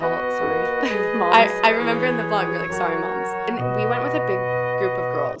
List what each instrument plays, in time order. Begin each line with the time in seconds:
0.00 tuba B3, trombone F#4, horn B4, trumpet D#5
0.46 tuba A#3
0.88 tuba G#3, trombone G#4
1.36 tuba F#3
1.78 tuba E3, trumpet C#5
2.68 tuba F#3, trombone F#4, horn A#4
3.57 tuba B2, horn B4, trumpet D#5